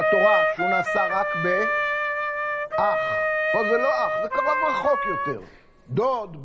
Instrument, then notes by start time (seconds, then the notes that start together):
trumpet
0.00 D#5
0.58 F5
0.85 D#5
1.09 D5
2.71 D#5
4.30 C5
4.83 C#5